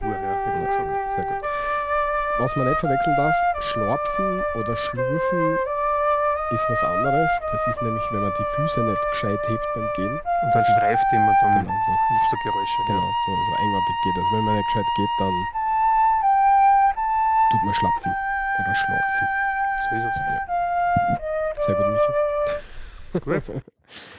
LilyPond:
\new Staff \with { instrumentName = "flute" } { \time 4/4 \tempo 4 = 85 g'2 d''4. dis''8 | f''4 d''2 c''4 | d''4 dis''4 f''8 dis''8 d''4~ | d''2~ d''8 f''4 g''8~ |
g''8 a''4 ais''2~ ais''8~ | ais''2 a''4 g''4 | a''4 ais''8 g''2~ g''8~ | g''4 f''4 dis''8 d''4. | }